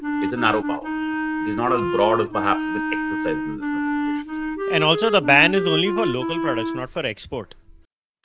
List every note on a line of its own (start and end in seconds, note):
0.00 0.33 D4
0.33 0.60 D#4
0.60 0.76 D4
0.82 1.62 D#4
1.62 2.28 F4
2.30 3.58 D#4
3.58 4.23 D4
4.24 4.56 D#4
4.56 4.89 G4
4.89 5.21 G#4
5.21 5.52 D4
5.52 5.83 G4
5.83 6.15 F4
6.17 6.82 E4